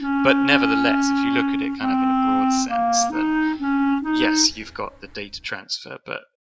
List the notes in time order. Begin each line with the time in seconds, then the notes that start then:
0.00 C#4
1.79 C4
2.68 A#3
3.10 D#4
3.59 C#4
4.01 D#4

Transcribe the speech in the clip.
But nevertheless, if you look at it kind of in a broad sense, then yes, you've got the data transfer, but